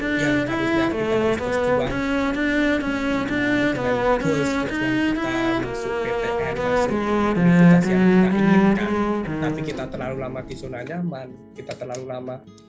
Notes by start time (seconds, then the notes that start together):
0.00 D4
0.47 E4
0.91 A3
1.38 B3
1.90 C#4
2.34 D4
2.81 C#4
3.29 D4
3.75 B3
4.20 C#4
4.69 D#4
5.15 E4
5.63 A#3
6.56 B3
6.89 G#3
7.36 F3
7.84 F#3
8.30 G3
8.77 G#3
9.26 D#3